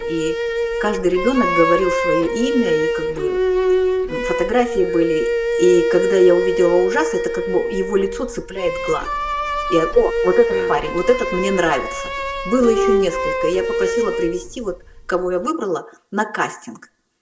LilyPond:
\new Staff \with { instrumentName = "viola" } { \time 4/4 \tempo 4 = 133 ais'2~ ais'8 c''8 cis''4 | c''4 ais'2 fis'4~ | fis'4 b'4 ais'2~ | ais'1~ |
ais'2. c''4 | d''2 ais'2 | c''2 cis''2 | g'4 c''4 ais'2 | }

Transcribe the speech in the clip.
И каждый ребенок говорил свое имя, и как бы фотографии были. И когда я увидела ужас, это как бы его лицо цепляет глаз. Я, о, вот этот парень, вот этот мне нравится. Было еще несколько. Я попросила привести вот кого я выбрала на кастинг.